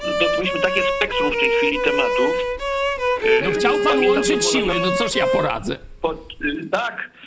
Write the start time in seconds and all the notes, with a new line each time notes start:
0.00 D5
0.44 C#5
1.10 B4
1.31 A#4
1.72 B4
2.59 C#5
2.98 B4
3.21 A4
3.43 G#4
4.68 C#5
5.13 C5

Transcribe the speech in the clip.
dotknęliśmy takie spektrum w tej chwili tematów. Y, No chciał pan łączyć siły, no cóż ja poradzę. Pod, y, tak,